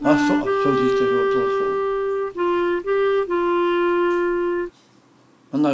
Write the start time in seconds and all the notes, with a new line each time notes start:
0.00 D4
0.43 G4
2.35 F4
2.83 G4
3.26 F4